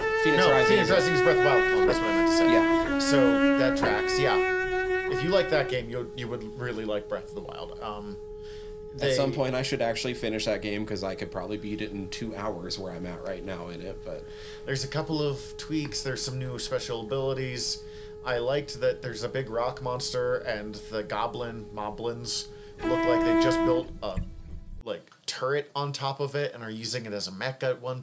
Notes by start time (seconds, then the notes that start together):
0.00 A4
0.93 F#4
1.91 E4
2.87 C#4
3.85 F#4
5.71 G#4
22.83 E4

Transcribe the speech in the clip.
Fenyx no, Rising. Fenyx is Rising is Breath of the Wild clone. That's what I meant to say. Yeah. So that tracks. Yeah. If you like that game, you you would really like Breath of the Wild. Um, At some point, I should actually finish that game because I could probably beat it in two hours where I'm at right now in it. But There's a couple of tweaks. There's some new special abilities. I liked that there's a big rock monster and the goblin moblins look like they just built a like turret on top of it and are using it as a mech at one